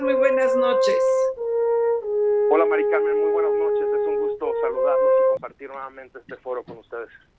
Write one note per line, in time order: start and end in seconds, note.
0.00 1.35 C5
1.37 2.01 A#4
2.01 4.37 G#4
4.43 4.73 A#4
4.73 5.37 C5